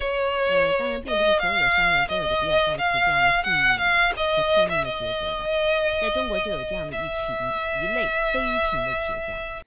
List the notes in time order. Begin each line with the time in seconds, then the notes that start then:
0.00 C#5
1.07 D#5
1.39 F5
2.08 D#5
2.78 F5
3.43 F#5
3.78 F5
4.16 D#5
4.69 E5
4.84 D#5
6.92 E5